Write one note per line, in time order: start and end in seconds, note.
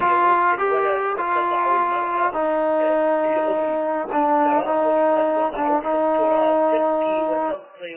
0.00 0.58 F4
0.58 1.16 G4
1.17 2.33 F4
2.33 4.08 D#4
4.11 4.65 D4
4.65 5.52 D#4
5.56 5.83 D4
5.83 7.55 D#4